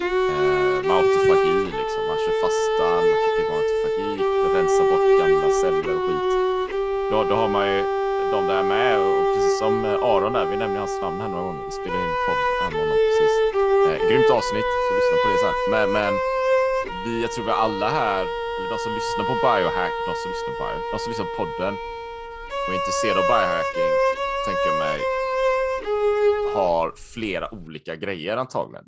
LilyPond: \new Staff \with { instrumentName = "violin" } { \time 4/4 \tempo 4 = 72 fis'4 g'4 a'2~ | a'4 g'2 fis'4 | g'1~ | g'2~ g'16 b'4 a'8.~ |
a'16 g'8 a'8 b'2 c''8.~ | c''16 ais'2.~ ais'8.~ | ais'2. cis''4~ | cis''8 c''8 cis''4 c''4 gis'4 | }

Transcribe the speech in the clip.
Eh, med autofagi liksom. Man kör fastan, man kickar igång autofagi, rensar bort gamla celler och skit. Då, då har man ju de där med och precis som eh, Aron där, vi nämner hans namn här några gånger. Vi spelar in podd här med honom precis. Eh, grymt avsnitt, så lyssna på det sen. Men, men vi, jag tror vi alla här, eller de som lyssnar på biohack, de som lyssnar på biohack, de som lyssnar på podden och är intresserade av biohacking, tänker jag mig, har flera olika grejer antagligen.